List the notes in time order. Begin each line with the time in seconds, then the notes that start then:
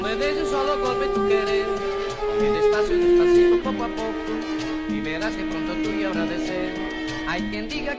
0.00 G4
2.18 G#4
2.88 F4
3.61 D#4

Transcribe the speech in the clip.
le des de un solo golpe tu querer. Ve despacio, despacito, poco a poco, y verás que pronto tuya habrá de ser. Hay quien diga